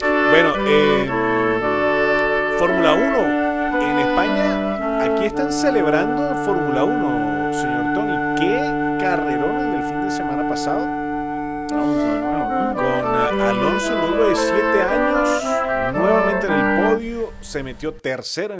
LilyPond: <<
  \new Staff \with { instrumentName = "flute" } { \time 4/4 \tempo 4 = 113 d''2 cis''4 d''4~ | d''4 e''4 fis''2 | e''2 fis''2~ | fis''1~ |
fis''1~ | fis''2~ fis''8 e''8 fis''4 | d''2 e''8 d''8 c''4 | d''4 e''4 d''8. c''16 ais'4 | }
  \new Staff \with { instrumentName = "oboe" } { \time 4/4 a'4 b'4 a'2~ | a'2. b'4~ | b'4 a'2.~ | a'1~ |
a'1~ | a'1 | g'8 a'8 b'2 a'4 | g'8 f'8 e'8 g'8 a'4 g'4 | }
  \new Staff \with { instrumentName = "clarinet" } { \time 4/4 fis'4 g'8 fis'8 e'4 fis'4~ | fis'4 e'4 d'2~ | d'4 cis'4 d'2~ | d'1~ |
d'1~ | d'1~ | d'4 g'8 f'8 e'2 | d'4 c'4 a4 d'4 | }
  \new Staff \with { instrumentName = "bassoon" } { \time 4/4 d'4 g4 a4 d4~ | d4 cis'4 d'4 b4 | g4 a4 d2~ | d1~ |
d1~ | d2 d'4. c'8 | b8 a8 g4 gis4 a4 | b4 c'4 fis4 g4 | }
>>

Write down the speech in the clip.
Bueno, em, Fórmula 1 en España, aquí están celebrando Fórmula 1, señor Tony. ¿Qué carrerón el del fin de semana pasado? Alonso de nuevo, ¿no? Con eh, Alonso, luego de siete años, nuevamente en el podio, se metió tercero en